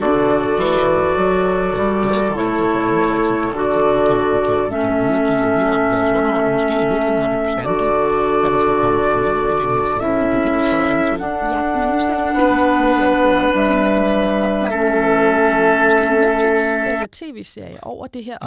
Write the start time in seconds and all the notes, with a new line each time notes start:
0.00 D3 F#4 A4 D5
0.57 E3
1.16 F#3
1.76 G3
2.34 A3 E4 C#5
3.51 D3 F#4 D5
4.69 A3 C#4 E5
7.63 D3 F#4 D5
9.99 C#4 E4 E5
11.17 D4 F#5
12.33 B3 B4
13.53 G3 E5
14.70 A3 C#4 A4